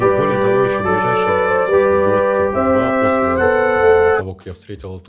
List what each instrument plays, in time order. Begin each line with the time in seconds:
0.00 tuba G3, trombone G4, horn B4, trumpet D5
0.83 tuba F#3, trombone A4, horn A4
1.26 horn B4
1.47 horn C5
1.66 tuba G3, trombone G4, horn B4
2.52 tuba C4, horn C5, trumpet E5
3.36 tuba B3, trombone A4, trumpet F#5
3.81 tuba A3